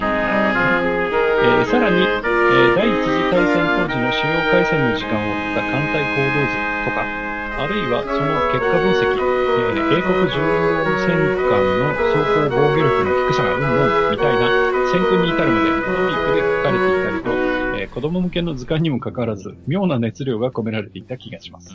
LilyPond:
<<
  \new Staff \with { instrumentName = "oboe" } { \time 4/4 \tempo 4 = 108 gis'2 ais'4 c''4 | d''4 dis''4 f''4 g''4~ | g''4 gis''2.~ | gis''4. dis''4 e''4 fis''8~ |
fis''8 dis''4 e''8 dis''8 cis''4.~ | cis''8 dis''4 e''4 fis''8 e''8 dis''8~ | dis''8 e''4 fis''4 dis''4 e''8~ | e''8 dis''4 cis''4. b'4 | }
  \new Staff \with { instrumentName = "trumpet" } { \time 4/4 dis'4 f'8 gis'4 g'8 gis'4 | ais'4 gis'8 g'8 f'4 ais'4~ | ais'4 c''2.~ | c''2~ c''8 cis''4.~ |
cis''8 b'2. ais'8~ | ais'8 b'2 cis''4 b'8~ | b'4. cis''4 b'4.~ | b'2~ b'8 ais'8 fis'4 | }
  \new Staff \with { instrumentName = "viola" } { \time 4/4 c'2 dis'2 | f'4 dis'4 ais'8 ais8 dis'4~ | dis'1~ | dis'4. gis'2 fis'8~ |
fis'4. e'8 fis'8 gis'4 fis'8~ | fis'4. gis'4 fis'4.~ | fis'8 gis'4 fis'2 e'8~ | e'8 fis'8 gis'4 fis'8. e'16 dis'4 | }
  \new Staff \with { instrumentName = "bassoon" } { \time 4/4 gis8 g8 f4 dis4 gis4 | ais4 c'4 d'4 dis'4 | dis4 gis2.~ | gis2~ gis8 cis'8 b8 ais8~ |
ais8 b8 ais8 gis8 fis8 e4 fis8~ | fis8 b4 ais8 gis8 ais4 b8~ | b8 e4 ais4 b8 ais8 gis8~ | gis8 fis8 e4 fis4 b,4 | }
>>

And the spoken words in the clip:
なるほどね。えー、さらに、えー、第一次大戦当時の主要回線の時間を追った艦隊行動図とか、あるいはその結果分析、えー、英国巡洋戦艦の走行防御力の低さがうんぬんみたいな戦訓に至るまでトピックで書かれていたりと、えー、子供向けの図鑑にもかかわらず、妙な熱量が込められていた気がします。